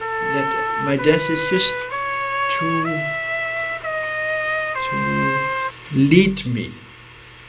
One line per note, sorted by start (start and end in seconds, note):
0.00 0.95 A4
0.97 1.90 B4
1.90 2.84 C#5
2.84 3.79 E5
3.83 4.74 D#5
4.74 5.69 C5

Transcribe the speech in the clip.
that my death is just to to lead me